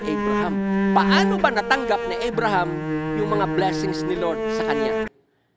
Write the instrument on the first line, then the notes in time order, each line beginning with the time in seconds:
cello
0.00 G#3
0.46 G3
1.41 A#3
2.32 D#3
4.15 A3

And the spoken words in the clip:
Abraham. Paano ba natanggap ni Abraham yung mga blessings ni Lord sa kanya?